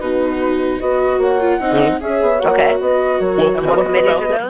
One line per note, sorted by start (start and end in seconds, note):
0.00 0.80 B2
0.00 0.80 D#4
0.00 0.81 F#4
0.00 0.80 B4
0.80 1.18 B3
0.80 1.40 F#4
0.80 1.18 B4
0.80 1.20 D#5
1.18 1.58 A#3
1.18 1.58 C#5
1.18 2.01 F#5
1.40 1.60 F4
1.59 1.99 C4
1.59 2.00 D#4
1.59 1.99 D#5
2.00 2.21 C#4
2.00 2.39 G#4
2.00 2.81 C#5
2.00 2.40 E5
2.21 2.41 B3
2.39 2.79 A#3
2.39 4.37 F#4
2.39 2.58 F#5
2.58 2.78 E5
2.79 3.19 B3
2.79 3.19 B4
2.79 3.20 D#5
3.19 3.59 F#3
3.19 3.59 A#4
3.19 3.60 C#5
3.59 4.37 B3
3.59 4.37 B4
3.59 4.37 D#5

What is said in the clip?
mm okay. Well, And tell what us committees about are the those?